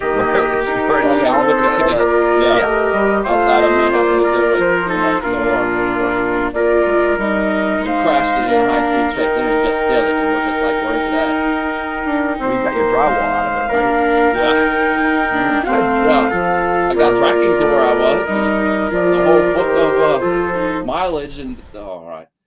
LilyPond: <<
  \new Staff \with { instrumentName = "flute" } { \time 4/4 \tempo 4 = 92 dis''4 ais'4 c''4 d''4 | dis''4 f''8 dis''8 d''4 c''4 | ais'2 d''4 dis''4 | f''2 g''2~ |
g''1 | f''2 g''2 | f''2 d''2 | dis''4 d''4 c''2 | }
  \new Staff \with { instrumentName = "trumpet" } { \time 4/4 g'2 a'4 ais'4~ | ais'4 c''4. ais'4 a'8 | f'2 ais'2 | c''4 ais'2.~ |
ais'2. c''4~ | c''4 ais'2. | c''4 a'4 ais'2~ | ais'2. a'4 | }
  \new Staff \with { instrumentName = "viola" } { \time 4/4 ais4 dis'2 f'4 | g'4 f'2~ f'8 dis'8 | d'2 f'4 dis'4~ | dis'4 d'4 dis'2~ |
dis'1~ | dis'4 d'4 dis'4. d'8 | c'4 f'2. | dis'4 f'4 g'4 f'8 dis'8 | }
  \new Staff \with { instrumentName = "bassoon" } { \time 4/4 dis4 dis'8 d'8 c'4 ais4 | a8 g8 a4 ais4 f4 | ais,2 ais8 gis8 g4 | gis4 ais4 dis2~ |
dis4 dis'4. d'8 c'8 ais8 | gis4 ais4 dis4 dis'4 | a4 f4 ais4 a4 | g4 f4 dis4 f4 | }
>>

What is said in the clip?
Where we're at Okay, Shallow- with the uh, case, the- yeah. yes. outside of me having to deal with somebody stole our work van and crashed it in a high speed chase. They didn't just steal it, and we're just like, where's it at? Well, you got your drywall out of it, right? Yeah, You're good. yeah. I got Sounds like- trackings of where I was. The whole book of uh, mileage and all right,